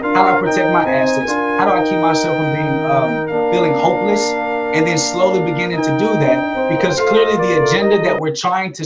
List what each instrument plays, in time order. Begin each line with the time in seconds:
0.00 tuba D4, trombone F4, horn A#4, trumpet F5
0.43 tuba D#4, trombone D#4, trumpet G5
0.83 tuba C4, horn C5, trumpet G#5
1.26 tuba D4, trombone F4, horn A#4
1.66 trombone D#4, tuba D#4, trumpet G5
2.50 tuba D#3
3.27 tuba A#3, trombone D4, trumpet F5
5.72 trombone D#4, tuba D#4, trumpet G5
6.23 tuba D4
6.54 tuba C4, horn C5
6.76 tuba A#3
6.97 tuba A3, trombone F4, trumpet F5
7.16 trumpet D#5
7.35 tuba A#3, horn A#4, trumpet D5
7.58 tuba A3
7.78 tuba G3, trombone D#4, trumpet D#5
7.98 horn A4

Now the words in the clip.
How do I protect my assets? How do I keep myself from being um, feeling hopeless? And then slowly beginning to do that because clearly the agenda that we're trying to